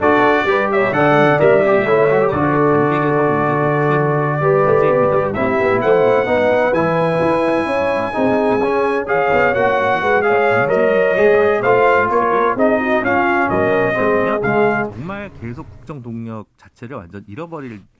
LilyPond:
<<
  \new Staff \with { instrumentName = "trumpet" } { \time 4/4 \tempo 4 = 129 d''4. e''8 fis''4 e''4~ | e''4 d''2.~ | d''2.~ d''8 e''8~ | e''8 fis''2 gis''4.~ |
gis''2.~ gis''8 f''8~ | f''8 fis''4. f''4 dis''4~ | dis''4 f''4 cis''4 dis''4 | f''4 dis''2 f''4 | }
  \new Staff \with { instrumentName = "horn" } { \time 4/4 a'4 b'8 cis''8 d''2 | cis''4 a'2.~ | a'4. b'2 g'8~ | g'8 c''4 b'2~ b'8~ |
b'8 cis''4 gis'2 cis''8~ | cis''4. b'8 cis''2~ | cis''4 c''4 ais'4 gis'8 fis'8 | f'4 ais'4 gis'2 | }
  \new Staff \with { instrumentName = "trombone" } { \time 4/4 fis'4 g'4 a'4 ais'8 g'8 | e'8 fis'16 g'16 fis'2.~ | fis'4. g'2 e'8~ | e'4. dis'4 e'4.~ |
e'4. dis'4 cis'4 gis'8~ | gis'8 fis'4. gis'4 ais'4 | gis'4 f'2 dis'4 | cis'2 c'4 gis4 | }
  \new Staff \with { instrumentName = "tuba" } { \time 4/4 d'4 g4 d4 g4 | a4 d2.~ | d4. g8 a8 b8 g8 c'8 | b8 a4 b4 e4 e'8~ |
e'8 cis'4 c'4 cis'4. | b8 ais4 gis4. fis4 | gis4 a4 ais4 c'4 | cis'4 fis4 gis4 cis4 | }
>>